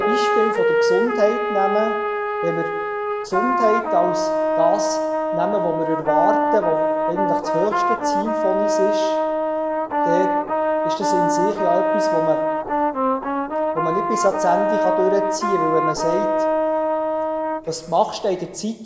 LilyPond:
\new Staff \with { instrumentName = "trombone" } { \time 4/4 \tempo 4 = 109 gis'4 ais'4 gis'2~ | gis'2 f'4 dis'4~ | dis'2. d'4 | dis'4 d'8 dis'8 f'8 d'8 dis'4~ |
dis'2 d'4 dis'4 | d'4 dis'2 d'8 c'8 | cis'8 dis'8 f'4 dis'2 | f'4 dis'2. | }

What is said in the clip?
Beispiel von der Gesundheit nehmen, wenn wir Gesundheit als das nehmen, was wir erwarten, was eigentlich das höchste Ziel von uns ist, dann ist das in sich ja etwas, wo man, wo man nicht bis ans Ende durchziehen kann. Weil wenn man sagt, was machst du in der Zeit,